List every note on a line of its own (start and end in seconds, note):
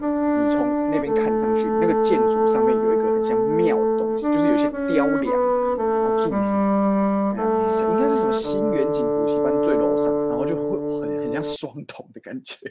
0.00 1.05 D4
1.05 4.21 A3
4.21 4.71 D4
4.71 5.24 C#4
5.24 5.77 B3
5.77 6.29 A3
6.30 7.35 G3
7.35 8.41 A3
8.42 11.56 D3